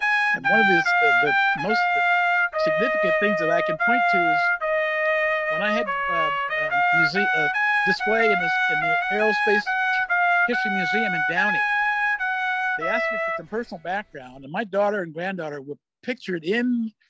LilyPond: \new Staff \with { instrumentName = "trumpet" } { \time 4/4 \tempo 4 = 143 gis''4 g''4 f''4 g''8. gis''16 | f''2 dis''2~ | dis''4 f''2 dis''4~ | dis''2 cis''4. dis''8 |
f''4 fis''4 gis''4 fis''8 f''8 | fis''4 f''8 fis''8 gis''4 fis''4 | f''4 fis''2 gis''4~ | gis''4 fis''4. e''4. | }